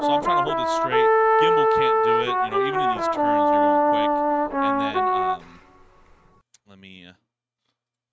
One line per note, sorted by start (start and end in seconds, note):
0.00 0.22 D4
0.24 0.46 F4
0.48 0.91 E4
0.91 2.25 A4
2.26 2.48 F#4
2.51 2.74 G4
2.74 2.96 F#4
2.96 3.15 E4
3.15 4.50 D4
4.51 4.94 C#4
4.94 5.38 F#4